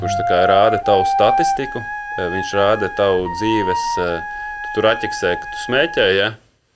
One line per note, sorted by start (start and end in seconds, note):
0.00 0.81 F5
0.81 1.58 G5
1.58 3.20 G#5
3.24 4.05 A#5
4.07 6.09 G#5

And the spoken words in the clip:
kurš rāda tavu statistiku, eh, viņš rāda tavu dzīves, eh, tu tur atķeksē, ka tu smēķē, ja?